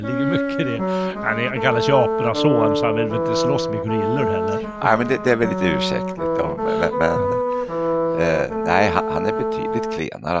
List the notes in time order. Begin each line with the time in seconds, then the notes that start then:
0.02 C#4
0.78 F#3
1.14 G#3
1.55 A3
2.31 D3
3.08 E3
3.86 A3
4.62 G#3
5.41 F#3
6.16 E3
6.56 A3
6.90 B3
7.67 E3
8.49 A3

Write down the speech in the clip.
ligger mycket i det. Han, är, han kallas ju apornas son så han vill väl inte slåss med gorillor heller. Nej, men det, det är väl lite ursäktligt. Men, men ja. eh, nej, han, han, är betydligt klenare